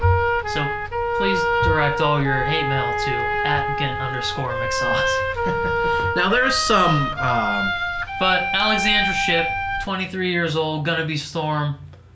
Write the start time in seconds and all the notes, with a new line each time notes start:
0.00 A#4
0.43 G#4
0.91 A#4
2.24 G#4
4.48 C5
5.35 A#4
6.29 D#5
7.16 F5
8.06 G5